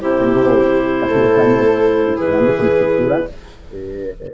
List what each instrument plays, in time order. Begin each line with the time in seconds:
0.00 bassoon C3, clarinet E4 C5, viola G4
1.07 bassoon A2, viola A4
2.15 bassoon E3, viola G#4, clarinet B4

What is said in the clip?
tengo casi dos años entrenando con estructura. Eh,